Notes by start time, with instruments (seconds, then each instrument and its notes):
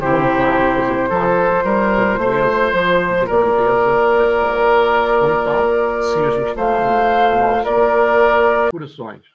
0.00 bassoon C3, clarinet E4, oboe G4, flute C5
1.09 bassoon F3, clarinet F4, oboe A4
1.64 bassoon G3, oboe A#4
2.17 bassoon A3, oboe C5
2.73 bassoon F3
3.26 bassoon A#3, oboe A#4, flute D5
6.55 bassoon A3, oboe C5, flute F5
7.63 bassoon A#3, oboe A#4, flute D5